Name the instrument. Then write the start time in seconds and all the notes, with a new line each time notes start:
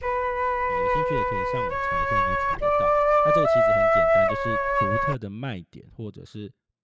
flute
0.01 B4
1.69 C#5
2.61 D5
3.44 E5
4.28 C#5